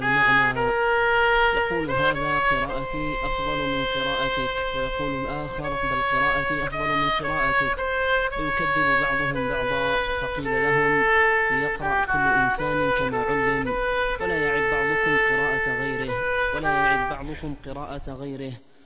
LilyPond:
\new Staff \with { instrumentName = "oboe" } { \time 4/4 \tempo 4 = 112 gis'4 ais'2~ ais'8 c''8 | cis''4 c''2.~ | c''2~ c''8 cis''4.~ | cis''8 dis''4 cis''4 c''4 cis''8~ |
cis''4. b'2 a'8~ | a'2 g'8 fis'4 b'8~ | b'8 a'4 b'4 a'4.~ | a'2 b'4 g'4 | }